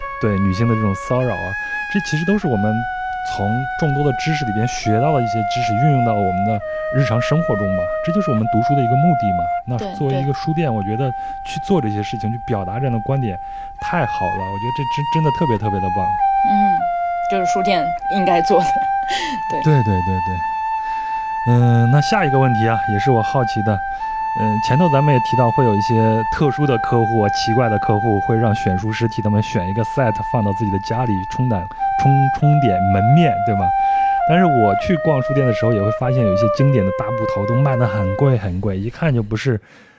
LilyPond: \new Staff \with { instrumentName = "flute" } { \time 4/4 \tempo 4 = 50 cis''4 gis''4 fis''2 | f''4. dis''4. f''4 | g''2.~ g''8 gis''8 | ais''4 gis''8 g''8 f''4 g''4 |
a''2 g''2 | a''2 g''2 | a''2~ a''8 g''8 f''4 | g''8 f''8 dis''4 d''8 c''4. | }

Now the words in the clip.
对女性的这种骚扰啊，这其实都是我们从众多的知识里边学到的一些知识，运用到我们的日常生活中吧。这就是我们读书的一个目的嘛。那作为一个书店，我觉得去做这些事情，去表达这样的观点，太好了。我觉得这真真的特别特别的棒。嗯，就是书店应该做的。对对对对对。嗯，那下一个问题啊，也是我好奇的。嗯，前头咱们也提到，会有一些特殊的客户、奇怪的客户，会让选书师替他们选一个 set 放到自己的家里充点 充充点门面对吗？但是我去逛书店的时候，也会发现有一些经典的大部头都卖的很贵很贵，一看就不是，